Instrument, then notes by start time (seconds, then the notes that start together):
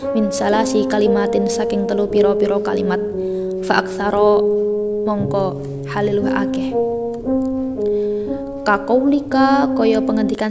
tuba
0.01 C#4
0.53 C4
1.04 A#3
2.09 G#3
3.10 F#3
4.14 G#3
5.19 C#3
6.20 C4
6.71 A#3
7.25 C4
7.75 G#3
8.26 C#4
9.30 C4